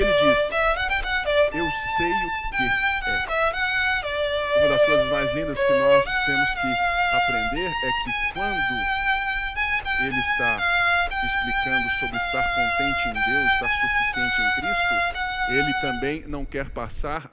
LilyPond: \new Staff \with { instrumentName = "violin" } { \time 4/4 \tempo 4 = 119 d''4 e''8 fis''16 g''16 fis''8 d''8 a''4~ | a''4 g''4 fis''8 e''8 fis''4 | d''2. cis''4 | fis''4 f''2 ais''4 |
gis''8 g''2~ g''8 gis''8 g''8 | gis''4 f''4 g''2 | f''2 g''4 gis''4 | fis''4 f''4 fis''2 | }